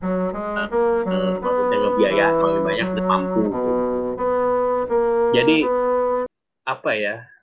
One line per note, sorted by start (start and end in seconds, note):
0.02 0.32 F#3
0.32 0.67 G#3
0.70 1.04 A#3
1.04 1.39 F#3
1.41 2.08 B3
2.08 2.77 E3
2.79 3.49 F#3
3.49 4.16 B2
4.16 4.86 B3
4.88 5.58 A#3
5.60 6.26 B3